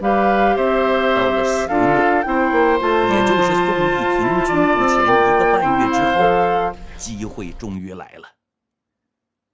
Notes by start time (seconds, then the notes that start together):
0.00 G3 G4 B4 F5
0.56 C4 C5 E5
1.68 D4 F4 A4 F5
2.21 C4 E4 C5 G5
2.51 A#3
2.79 A3 F4 A5
3.07 G3
3.35 F3
3.91 F4
4.21 E4
4.47 D4 D5
4.78 C4
5.05 A#3 G5
5.61 C4 E4 C5
5.90 F5
6.16 F3 A4